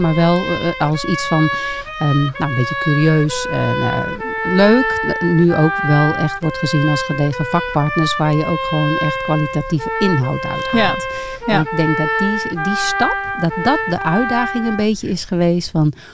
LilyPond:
\new Staff \with { instrumentName = "oboe" } { \time 4/4 \tempo 4 = 129 c''2 cis''2 | dis''4 cis''2 b'4~ | b'4 a'2~ a'8. g'16~ | g'4.~ g'16 c''2 b'16~ |
b'8. d''4 c''2~ c''16~ | c''4 a'4 c''2~ | c''8 ais'8 a'2 g'4~ | g'4 a'4 g'2 | }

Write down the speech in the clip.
Maar wel eh, als iets van um, nou, een beetje curieus en uh, leuk. Nu ook wel echt wordt gezien als gedegen vakpartners waar je ook gewoon echt kwalitatieve inhoud uit haalt. Ja. Ja. En ik denk dat die, die stap, dat dat de uitdaging een beetje is geweest van